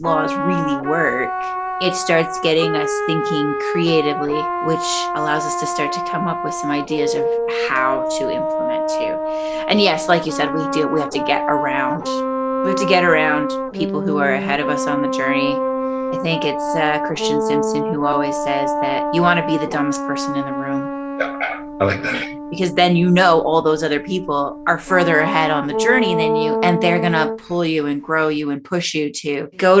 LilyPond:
\new Staff \with { instrumentName = "trombone" } { \time 4/4 \tempo 4 = 70 cis'4 fis'2 gis'4~ | gis'8 fis'8 f'2. | ais4 dis'2. | cis'4 d'4 c'2 |
g4 c'2 d'4 | a4 d'2 cis'4~ | cis'4 d'2.~ | d'4 cis'4 a2 | }